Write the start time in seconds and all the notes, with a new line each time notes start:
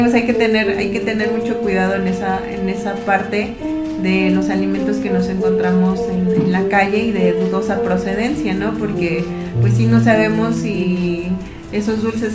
0.00 A#3
0.31 A3
0.60 G3
1.20 A#3
3.60 D#4
4.19 D4
4.76 C4
5.05 A#3
5.38 A3
5.95 A#3
6.24 A3
6.55 G3
7.15 A3
7.73 A#3
8.32 D#3
8.92 F3
9.53 A#2
10.11 E3
10.73 F3